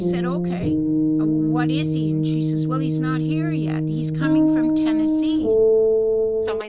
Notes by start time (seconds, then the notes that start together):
0.00 F3
0.62 D#3
4.20 D#4
5.43 A3